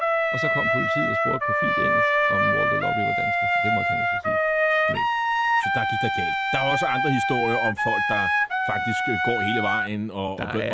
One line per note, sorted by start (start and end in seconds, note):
0.00 1.40 E5
1.40 2.80 D5
2.80 4.21 F5
4.24 4.94 D#5
4.94 5.62 A#5
5.62 7.74 G5
7.76 8.46 G#5
8.50 9.87 F#5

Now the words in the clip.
Og så kom politiet og spurgte på fint engelsk, om Walter Lowry var dansker. Og det måtte han jo så sige, nej. Så der gik der galt. Der er også andre historier om folk, der faktisk øh, går hele vejen og, og, er...